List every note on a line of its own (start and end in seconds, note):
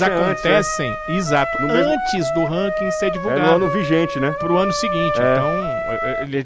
0.00 1.25 D#5
1.25 1.86 E5
1.86 2.17 F#5
2.18 2.49 E5
2.52 3.13 D#5
3.13 4.37 C#5
4.37 5.61 D5
5.61 6.24 E5